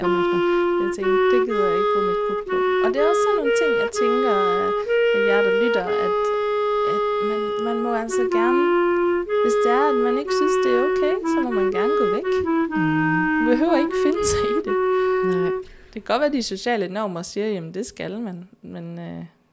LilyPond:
\new Staff \with { instrumentName = "clarinet" } { \time 4/4 \tempo 4 = 123 f'2 fis'4 gis'4~ | gis'4 fis'4 gis'4 ais'4 | gis'2 ais'2 | gis'1~ |
gis'8 fis'8 f'2 gis'4~ | gis'4 fis'2 e'8 fis'8 | gis'4 fis'8 e'8 dis'2 | e'8 fis'8 gis'4 fis'2 | }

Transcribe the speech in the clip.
komme efter? Jeg tænkte, det gider jeg ikke bruge mit krudt på. Og det er også sådan nogle ting, jeg tænker, at at jer, der lytter, at, at man, man må altså gerne, hvis det er, at man ikke synes, det er okay, så må man gerne gå væk. Mm. Man behøver ikke finde sig i det. Nej. Det kan godt være, at de sociale normer siger, jamen det skal man, men øh,